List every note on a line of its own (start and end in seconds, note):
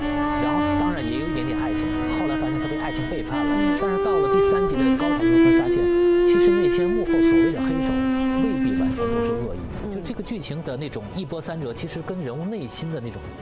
0.00 0.94 D4
0.96 3.32 D#4
3.32 3.79 D4
3.79 4.73 G4
4.73 4.97 C4
4.99 5.20 D4
5.20 5.64 E4
5.64 7.05 F4
7.06 7.54 E4
7.55 8.97 C4
8.97 9.44 A#3